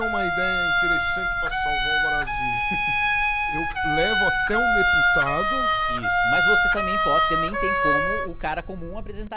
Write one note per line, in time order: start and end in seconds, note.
0.00 1.50 F5
1.50 2.25 F#5
2.26 3.75 G#5
3.75 4.50 F#5
4.52 5.25 F5
5.25 6.00 D#5
6.02 6.76 F5
6.76 7.51 D#5
7.52 8.27 C#5